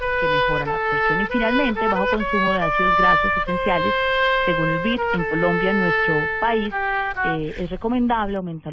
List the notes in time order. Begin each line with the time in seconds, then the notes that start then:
0.00 B4
0.65 A4
1.29 B4
1.75 A4
1.94 B4
2.19 C#5
2.60 D5
3.46 C5
4.97 A#4
5.17 A4
6.71 G4
7.15 F#4